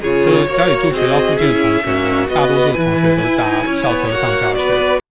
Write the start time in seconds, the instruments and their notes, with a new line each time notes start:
0.00 cello C#3, viola F4, violin G#4 C#5
0.46 cello A#3, viola F#4, violin C#5
0.91 cello C4, violin G#4 D#5
1.37 cello C#4, viola E4, violin E5
1.82 cello A#3, viola C#4, violin F#4
2.26 cello B3, viola F#4, violin B4 D#5
2.73 cello E3, viola E4, violin G#5
3.20 cello E4
3.41 cello D#4
3.64 cello C#4, violin C#5
3.86 cello B3
4.10 cello A#3, viola F#4, violin F#5
4.54 cello B3, violin B4 D5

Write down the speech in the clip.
除了家里住学校附近的同学呢，大多数的同学都是搭校车上下学。